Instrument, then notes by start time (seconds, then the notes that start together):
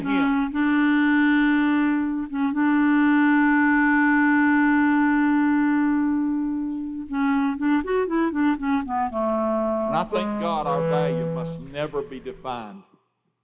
clarinet
0.00 C#4
0.51 D4
2.29 C#4
2.52 D4
7.08 C#4
7.57 D4
7.83 F#4
8.06 E4
8.31 D4
8.58 C#4
8.85 B3
9.10 A3
10.07 G#3
10.60 E3